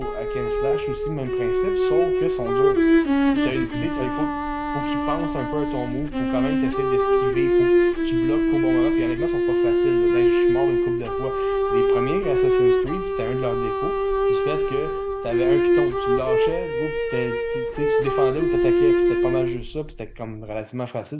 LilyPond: \new Staff \with { instrumentName = "viola" } { \time 4/4 \tempo 4 = 98 gis'2 fis'2 | g'8 e'8 cis'8 d'16 e'16 d'2~ | d'2 c'4 g'4 | f'4 e'2 f'4~ |
f'2 g'2 | fis'4 g'2.~ | g'4 f'4 g'8 a'8 ais'4~ | ais'4 a'8 g'8 f'2 | }